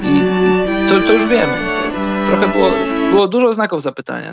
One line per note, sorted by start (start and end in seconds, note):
0.00 0.64 F#3
0.00 0.66 F#4
0.00 1.62 D5
0.00 0.66 A5
0.66 0.99 G3
0.66 1.30 E4
0.66 1.25 G5
0.99 1.29 A3
1.25 1.58 B3
1.25 2.57 D4
1.25 1.89 F#5
1.58 1.90 A3
1.58 1.91 C#5
1.91 2.54 G3
1.91 2.55 B4
1.91 3.19 E5
2.54 3.18 A3
2.54 3.19 C#4
2.54 2.87 A4
2.89 3.19 E4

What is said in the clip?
I, i to, to już wiemy. To, to, trochę było, było dużo znaków zapytania.